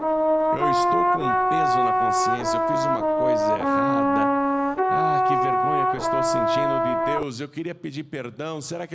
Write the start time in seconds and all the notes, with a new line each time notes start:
0.00 D#4
0.59 F4
1.19 F#4
2.41 E4
2.99 D#4
3.61 C#4
4.77 F#4
6.00 E4